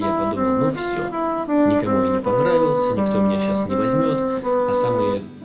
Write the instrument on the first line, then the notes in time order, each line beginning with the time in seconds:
bassoon
0.00 E4
0.35 C4
0.75 F4
1.11 E4
1.46 D4
1.84 C4
2.23 B3
2.95 G3
3.67 C4
4.42 B3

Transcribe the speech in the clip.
я подумал, ну все, никому я не понравился, никто меня сейчас не возьмет. А самый